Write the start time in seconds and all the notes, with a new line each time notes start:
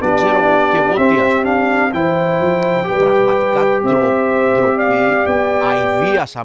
0.00 B3 D4 G4 D5
0.96 C4 E5
1.43 D4 F5
1.93 E3 E4 C5 G5
2.39 F3
2.83 G4 B4
2.90 G3
3.82 C4 C5 E5
4.76 D5 F5
5.26 B3 G5